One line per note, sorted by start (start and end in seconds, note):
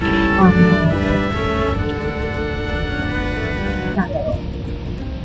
0.00 0.40 G3
0.00 0.42 C#4
0.00 0.43 E4
0.00 0.43 A4
0.40 0.85 F#3
0.40 1.31 D4
0.40 0.87 A4
0.40 0.87 D5
0.89 1.33 G3
0.89 1.32 B4
0.89 1.77 E5
1.32 1.75 A3
1.32 1.75 C#4
1.32 3.08 A4
1.75 2.63 D3
1.75 3.96 D4
1.75 3.96 F#5
2.64 2.86 D4
2.88 3.09 C#4
3.08 3.31 B3
3.08 3.96 B4
3.34 3.54 A3
3.54 3.76 G3
3.76 3.96 F#3